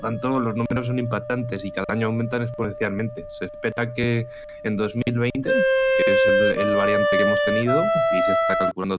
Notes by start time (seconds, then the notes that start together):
0.00 D5
5.45 C5
6.55 D5
7.65 E5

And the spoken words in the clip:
tanto, los números son impactantes y cada año aumentan exponencialmente. Se espera que en 2020 que es el, el, variante que hemos tenido y se está calculando